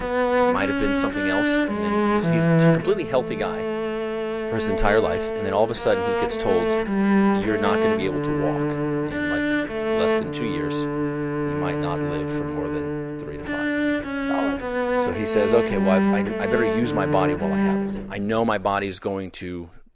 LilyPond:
\new Staff \with { instrumentName = "cello" } { \time 4/4 \tempo 4 = 107 b4 cis'4 d'4 gis4 | e4 a2.~ | a2~ a16 ais4 a8.~ | a16 g4 a4 d4.~ d16~ |
d16 d'4 a4 d4.~ d16~ | d1 | d'4 cis'4 b4 a4 | g4 a4 d4 g4 | }